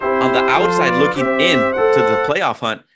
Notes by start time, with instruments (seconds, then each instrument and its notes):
0.00 tuba C4, trombone E4, horn G4, trumpet C5
0.54 tuba F3, trombone F4, horn A4
0.85 horn B4, trumpet D5
1.16 tuba C4, trombone G4, horn C5, trumpet E5
1.72 tuba A3, trombone A4, trumpet F#5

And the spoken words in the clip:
on the outside looking in to the playoff hunt.